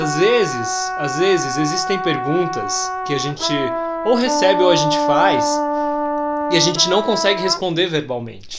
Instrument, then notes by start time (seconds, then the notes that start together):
trombone
0.00 F#4
3.39 E4
4.24 D4
6.75 E4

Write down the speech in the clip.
Às vezes, às vezes existem perguntas que a gente ou recebe ou a gente faz e a gente não consegue responder verbalmente.